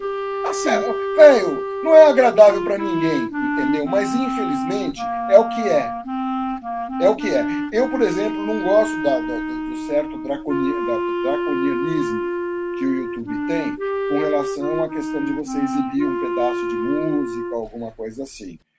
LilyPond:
\new Staff \with { instrumentName = "clarinet" } { \time 4/4 \tempo 4 = 109 g'1~ | g'8 f'8 e'4 d'4 c'4~ | c'4 ais2 c'4 | ais8 c'8 d'4 dis'2~ |
dis'2. f'4~ | f'1 | d'4 g'4. f'8 dis'4 | c'4 f'2. | }